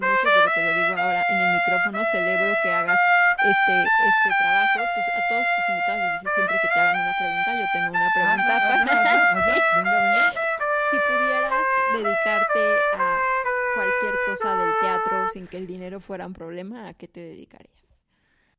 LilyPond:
\new Staff \with { instrumentName = "trumpet" } { \time 4/4 \tempo 4 = 125 c''8 d''8 e''4 f''2 | e''2 f''4 g''4 | a''4 g''4 f''2~ | f''4 d''8 e''8 f''8 g''4.~ |
g''8 a''4 g''4 f''4 e''8~ | e''8 f''4 e''8 d''2 | c''4 e''4 d''4 c''4 | b'2 a'2 | }